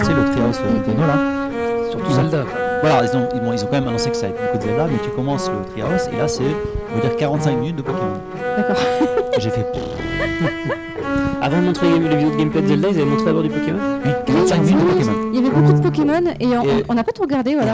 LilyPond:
\new Staff \with { instrumentName = "double bass" } { \time 4/4 \tempo 4 = 120 cis'4 c'4 cis'4 ais4 | fis4 b2~ b8. ais16~ | ais8. b8 ais8 gis4 fis4 b16~ | b16 ais8 gis4 ais4 dis4 fis16~ |
fis8. b2.~ b16 | e'2 cis'4 d'8 cis'8 | b8 a8 g4 a4 d'8 cis'8 | b8 a8 g4 a4 d4 | }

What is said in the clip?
tu sais, le Treehouse euh, Mm, mm, Nintendo là. C'était surtout Ils ont- Zelda, quoi. Voilà, ils ont, ils, bon, ils ont quand même annoncé que ça a été beaucoup de Zelda, mais tu commences le Treehouse et là c'est, on va dire 45 minutes de Pokémon. D'accord. J'ai fait Avant de montrer les les vidéos de gameplay de Zelda, ils avaient montré d'abord du Pokémon oui, 45 Oui, minutes de Pokémon. Il y avait beaucoup de Pokémon et on- n'a pas tout regardé, Il y a voilà.